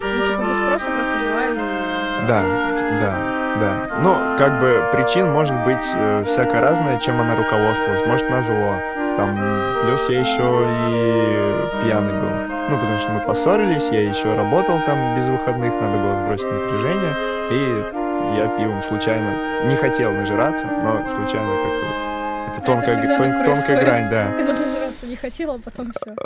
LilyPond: <<
  \new Staff \with { instrumentName = "flute" } { \time 4/4 \tempo 4 = 77 d''4 dis''4 f''2 | dis''2 d''4 dis''4 | f''4 g''2.~ | g''4 f''8 dis''8 d''4 dis''4 |
f''2 g''2 | f''4 dis''2 f''4 | g''1 | gis''4 f''2 dis''4 | }
  \new Staff \with { instrumentName = "oboe" } { \time 4/4 ais'8 a'8 g'4 c''4 ais'8 gis'8 | g'4 f'2 g'4 | ais'1 | dis''4 f''8 a'8 ais'2 |
c''4 ais'2.~ | ais'4 c''2 ais'4~ | ais'2. c''4~ | c''4 gis'2. | }
  \new Staff \with { instrumentName = "clarinet" } { \time 4/4 g'8 f'8 dis'2 d'4 | dis'4 c'4 ais4. c'8 | d'4 dis'2~ dis'8 f'8 | g'4 c'8 f'4. dis'4~ |
dis'4 d'4 dis'2 | f'4 g'4 gis'4 f'4 | dis'1~ | dis'4 cis'2 dis'4 | }
  \new Staff \with { instrumentName = "bassoon" } { \time 4/4 g4 c'8 ais8 gis4 ais4 | c'4 a4 ais4 dis'4 | ais4 dis'4 dis4 dis'8 d'8 | c'8 ais8 a4 ais8 gis8 g4 |
gis4 ais4 dis4 dis'4 | d'4 c'2 d'4 | dis'4 dis4 dis'8 d'8 c'8 ais8 | gis4 cis'2 c'4 | }
>>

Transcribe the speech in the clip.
Ну, типа, без спроса просто взяла и забрала Да, эти там 400 Да, рублей. да. Ну, как бы причин может быть э, всякое разное, чем она руководствовалась. Может, на зло. Там, плюс я еще и пьяный был. Ну, потому что мы поссорились, я еще работал там без выходных, надо было сбросить напряжение, и я пивом случайно не хотел нажираться, но случайно как-то вот это это тонкая, всегда тон- тонкая грань, да. Когда дожраться не хотела, а потом все.